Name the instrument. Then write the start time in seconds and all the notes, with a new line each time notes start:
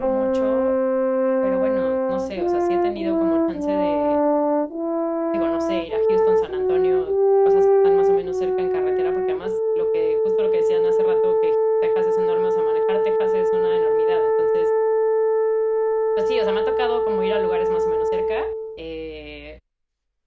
horn
0.00 C4
2.35 F4
2.95 E4
3.53 D4
4.69 E4
5.88 A4
6.49 F#4
7.05 G4
8.22 F#4
9.42 A4